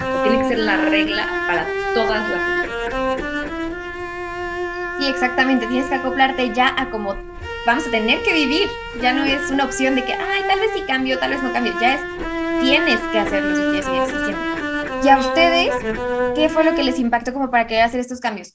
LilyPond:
\new Staff \with { instrumentName = "cello" } { \time 4/4 \tempo 4 = 113 c'4 dis'4 f'4 g'4 | f'4 ais8 c'8 d'8 e'8 f'4~ | f'1~ | f'2 ais'2~ |
ais'4 dis'8 f'8 g'2~ | g'4 f'2 e'4 | f'8 e'8 d'4 c'8 d'8 e'8 d'8 | c'4. b16 a16 b4 e'4 | }